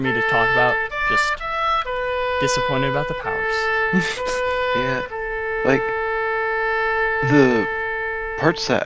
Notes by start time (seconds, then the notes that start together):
0.03 A4
0.90 D5
1.39 E5
1.85 B4
3.23 A4
4.16 B4
5.10 A4